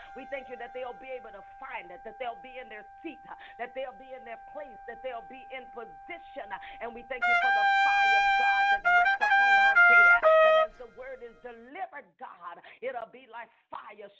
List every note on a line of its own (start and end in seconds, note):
0.00 7.21 G5
7.21 7.41 F5
7.41 8.80 G5
8.84 9.04 F5
9.04 9.16 G5
9.20 9.29 G#5
9.29 9.75 G5
9.75 10.21 F5
10.23 10.69 D#5